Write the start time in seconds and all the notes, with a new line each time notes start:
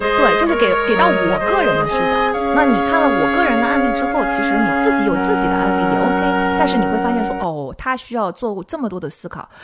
0.00 G#3 G#4 C5 D#5
0.46 A#4 C#5
0.93 F#3 D#5
1.39 G#3 G#4 C5
1.84 D#5 G#5
1.90 C4
2.32 C#4 C#5 F5
4.15 C#4 G#4
4.65 C#3
5.10 F#3 A#4 F#5